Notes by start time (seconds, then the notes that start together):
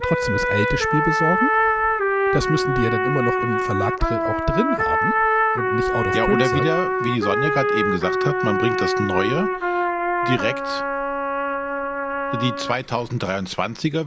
0.00 B4
0.80 A4
1.99 G4
2.39 F#4
4.00 E4
4.78 A4
5.57 F#4
7.20 G#4
8.01 F#4
9.61 F4
10.39 C#4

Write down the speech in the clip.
trotzdem das alte Spiel besorgen. Das müssen die ja dann immer noch im Verlag drin, auch drin haben und nicht out of Ja, print oder sein. wieder, wie die Sonja gerade eben gesagt hat, man bringt das Neue direkt, die 2023er